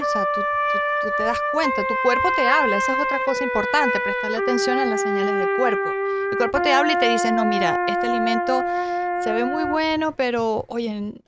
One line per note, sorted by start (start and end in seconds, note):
0.00 1.63 D5
1.63 3.26 C5
3.27 4.36 B4
4.37 6.54 G4
6.54 9.81 F4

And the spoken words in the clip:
o sea, tú, tú, te das cuenta, tu cuerpo te habla, esa es otra cosa importante, prestarle atención a las señales del cuerpo. El cuerpo te habla y te dice, no, mira, este alimento se ve muy bueno, pero oye,